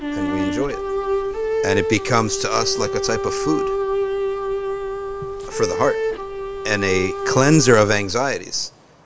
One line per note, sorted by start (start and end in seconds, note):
0.00 0.65 D4
0.70 1.33 G4
1.33 1.96 A4
1.96 5.51 G4
5.51 6.15 A4
6.16 8.09 G4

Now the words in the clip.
and we enjoy it. And it becomes to us like a type of food for the heart and a cleanser of anxieties